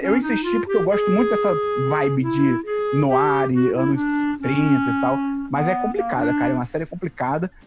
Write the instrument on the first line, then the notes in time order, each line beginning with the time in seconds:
clarinet
0.00 C#4
0.20 D#4
0.42 F4
0.66 G4
0.88 G#4
2.20 E4
2.63 G#4
3.07 G4
3.53 F#4
3.74 E4
3.93 D4
4.38 C#4
5.51 B3
5.95 A#3
6.16 D4